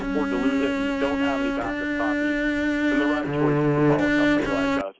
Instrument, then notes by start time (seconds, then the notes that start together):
cello
0.00 C#4
1.64 D4
3.26 D3
3.99 D4
4.45 C#4